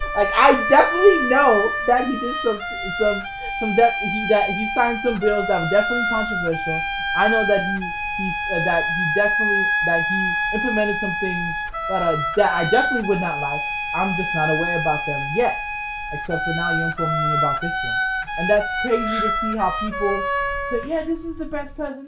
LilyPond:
\new Staff \with { instrumentName = "oboe" } { \time 4/4 \tempo 4 = 92 d''2. dis''4 | f''4 g''2. | f''2 g''2 | gis''1~ |
gis''2 e''4 fis''4 | gis''1~ | gis''4 fis''4 e''4 fis''4 | gis''8 fis''8 e''4 dis''8 cis''4. | }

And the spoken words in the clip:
Like I definitely know that he did some some some de- he that he signed some bills that were definitely controversial. I know that he he's uh, that he definitely that he implemented some things that are that I definitely would not like. I'm just not aware about them yet, except for now you're informing me about this one, and that's crazy to see how people say, yeah, this is the best president.